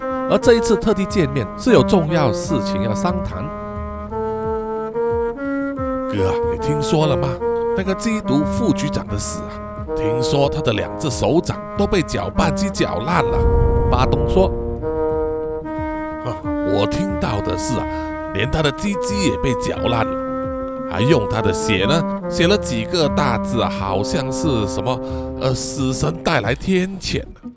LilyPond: \new Staff \with { instrumentName = "bassoon" } { \time 4/4 \tempo 4 = 73 c'8 ais8 gis4 g8 f8 g4 | gis4 a4 ais8 cis'8 c'8 ais8 | a8 f8 ais8 gis8 g4 gis4 | dis4 gis,4 gis4 g8 gis8 |
ais4 ais,4 dis4 dis'4 | d'4 dis'2 b4 | c'4. b8 a8 g8 f4 | g4 c2. | }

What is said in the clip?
而这一次特地见面是有重要事情要商谈。哥，你听说了吗？那个缉毒副局长的死啊！听说他的两只手掌都被搅拌机搅烂了。巴东说：“我听到的是啊，连他的鸡鸡也被嚼烂了，还用他的血呢写了几个大字，好像是什么呃，死神带来天谴。